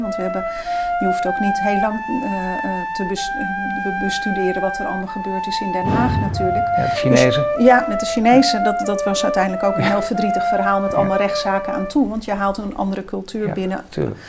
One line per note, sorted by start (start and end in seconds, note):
0.00 0.63 E5
0.63 1.25 F5
1.25 1.88 G5
1.88 3.14 A5
3.15 5.04 G5
5.06 6.32 A5
6.32 6.95 F5
6.95 7.56 D5
7.56 8.19 E5
8.21 8.84 F5
8.84 9.47 D5
9.48 10.11 E5
10.12 10.70 F5
10.70 11.97 D5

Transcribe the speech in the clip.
Want we hebben, je hoeft ook niet heel lang uh, te bestuderen wat er allemaal gebeurd is in Den Haag natuurlijk. Ja, de Chinezen. Dus, ja, met de Chinezen. Dat, dat was uiteindelijk ook een heel verdrietig verhaal met allemaal ja. rechtszaken aan toe. Want je haalt een andere cultuur ja, binnen.